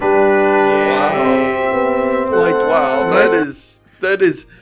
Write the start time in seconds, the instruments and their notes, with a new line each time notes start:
0.00 tuba G3, trombone D4, horn G4, trumpet B4
1.12 tuba C4, trombone C4, trumpet E5
1.72 tuba B3
2.29 tuba A3, trumpet F#5
2.35 horn A4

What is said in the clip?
Yay! Wow. Like, wow, that I... is that is,